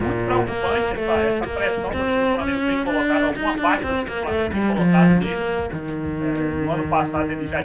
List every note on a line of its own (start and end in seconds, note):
0.00 0.47 A#2
0.47 0.95 A#3
0.95 1.43 A3
1.44 1.92 A#3
1.92 2.39 C4
2.39 2.86 C#4
2.86 3.34 D4
3.35 3.57 D#4
3.57 3.81 D4
3.82 4.06 C4
4.07 4.27 A#3
4.27 4.50 A3
4.52 4.76 G3
4.77 5.22 F3
5.22 5.70 A#3
5.72 7.62 D#3